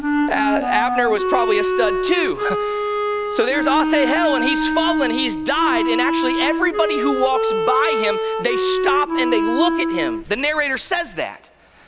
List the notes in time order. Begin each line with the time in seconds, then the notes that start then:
0.00 D4
0.32 C#4
0.60 B3
1.15 F#4
2.36 G#4
3.49 D#4
5.56 E4
6.70 G#4
7.31 A4
8.45 F#4
9.05 E4